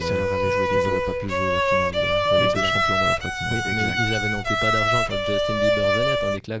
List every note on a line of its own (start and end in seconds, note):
0.00 1.26 B4
1.28 1.92 C#5
1.93 2.55 D5
2.55 3.19 E5
3.20 4.44 F#5
4.44 5.08 E5
5.10 6.37 D5